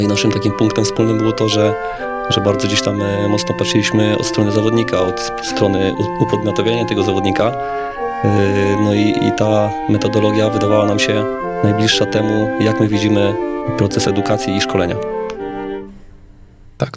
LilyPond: <<
  \new Staff \with { instrumentName = "flute" } { \time 4/4 \tempo 4 = 121 d''2 e''4 f''4 | g''4 e''4 a''2~ | a''2 g''2 | a''4 gis''4 g''4 f''4 |
g''4 gis''4 f''4 g''4 | gis''4 g''8 f''8 e''4 f''4 | g''2 c''4 d''4 | g''8 f''8 e''4 d''8 c''8 ais'4 | }
  \new Staff \with { instrumentName = "flute" } { \time 4/4 b'2 c''2 | d''4 c''2.~ | c''4 d''2 c''4~ | c''2. cis''4~ |
cis''4 c''4 ais'2 | c''4 d''4 c''2 | b'4 c''4 a'2 | g'2 a'4 g'4 | }
  \new Staff \with { instrumentName = "viola" } { \time 4/4 g'2. a'4 | g'2 f'2~ | f'2. e'4 | f'2. gis'4 |
ais'4 dis'4 f'4 dis'4~ | dis'4 d'4 g'4 a'4 | d'4 e'4 f'4. e'8 | d'4 c'4 a4 d'4 | }
  \new Staff \with { instrumentName = "tuba" } { \time 4/4 g2 c'8 b8 a4 | b4 c'4 f2 | f'8 e'8 d'8 c'8 ais4 c'4 | f2 f'8 dis'8 cis'4 |
ais4 c'4 d'4 dis'4 | c'4 b4 c'4 f4 | g4 c'4 f'8 e'8 d'8 c'8 | b4 c'4 fis4 g4 | }
>>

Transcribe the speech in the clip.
i naszym takim punktem wspólnym było to, że, że bardzo gdzieś tam e, mocno patrzyliśmy od strony zawodnika, od strony upodmiotowienia tego zawodnika. E, No i, i ta metodologia wydawała nam się najbliższa temu, jak my widzimy proces edukacji i szkolenia. Tak,